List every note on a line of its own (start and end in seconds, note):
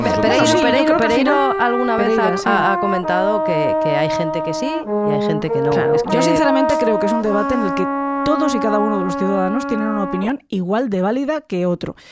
0.01 1.23 D#4
1.26 2.44 G4
2.44 3.02 F4
3.02 4.84 D#4
4.84 5.45 G#3
5.45 6.05 A#3
6.07 7.24 D#4
7.24 10.27 C#4